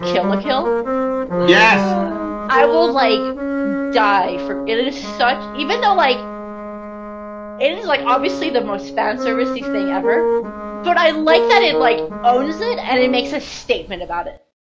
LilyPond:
\new Staff \with { instrumentName = "bassoon" } { \time 4/4 \tempo 4 = 144 f8 g8 gis8 ais8 c'4 f4 | g4 gis4 ais4 c'4 | cis'2 cis2 | gis1~ |
gis2. cis4~ | cis2 c'4 cis'4 | ais4 gis2 ais4 | dis4 gis2 cis4 | }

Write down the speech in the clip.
Kill la Kill. Yes. I will like die for it is such even though like it is like obviously the most fan servicey thing ever. But I like that it like owns it and it makes a statement about it.